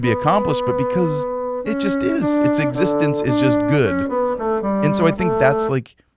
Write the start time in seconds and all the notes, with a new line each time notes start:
0.02 B3
1.64 C#4
2.20 D4
2.73 D3
3.26 D4
3.83 C#4
4.08 B3
4.38 A3
4.61 G3
5.17 A3